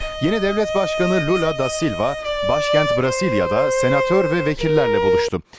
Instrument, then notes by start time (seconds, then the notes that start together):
violin
0.00 D#5
2.24 D5
3.02 C5
4.59 A#4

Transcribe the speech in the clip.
Yeni devlet başkanı Lula da Silva başkent Brasilya'da senatör ve vekillerle buluştu.